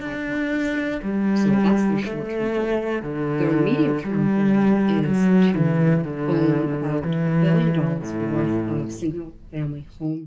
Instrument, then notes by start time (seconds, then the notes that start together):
cello
0.00 D4
1.02 G3
2.05 A3
3.02 D3
4.03 G3
5.04 F#3
5.55 E3
6.04 D3
7.01 E3
8.00 A2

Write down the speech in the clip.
buy properties there. So that's their short-term goal. Their medium term goal is to own about a billion dollars worth of single family home